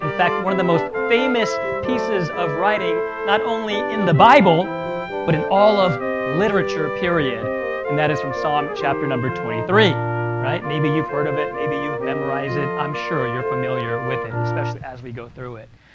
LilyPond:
<<
  \new Staff \with { instrumentName = "trumpet" } { \time 4/4 \tempo 4 = 130 d''4 e''4 f''4 e''4 | d''2 c''2 | d''4 e''8 f''8 g''2 | f''4 dis''4 d''2 |
dis''4 f''8 dis''8 d''4 c''4~ | c''4 ais'2 d''4 | c''4 d''4 dis''2 | d''4 c''4 d''4 ais'4 | }
  \new Staff \with { instrumentName = "horn" } { \time 4/4 ais'8 a'8 g'4 a'8 b'8 c''4~ | c''4 b'4 a'2 | g'2 c''4 b'8 c''8 | d''4 c''4 b'2 |
c''2~ c''8 ais'4. | a'4 f'2 ais'4 | c''4 ais'2 a'4 | ais'4 c''4 ais'4 f'4 | }
  \new Staff \with { instrumentName = "trombone" } { \time 4/4 g'8 f'8 e'8 d'8 c'8 d'8 e'4 | a4 e'2. | d'4 c'8 d'8 e'4 d'4 | g'1~ |
g'4 f'4. g'16 gis'16 g'4 | f'8 dis'8 d'2 f'4~ | f'2 g'4 f'4~ | f'2. d'4 | }
  \new Staff \with { instrumentName = "tuba" } { \time 4/4 g4 c'8 b8 a4. g8 | fis4 gis4 a2 | b4 c'4 e8 f8 g8 a8 | b4 c'4 g2 |
c'8 ais8 a4 ais4 dis4 | f4 ais,2 ais4 | a4 ais4 c'4 f4 | ais4 a4 ais4 ais,4 | }
>>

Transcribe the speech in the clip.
In fact, one of the most famous pieces of writing, not only in the Bible, but in all of literature, period. And that is from Psalm chapter number 23, right? Maybe you've heard of it, maybe you've memorized it. I'm sure you're familiar with it, especially as we go through it.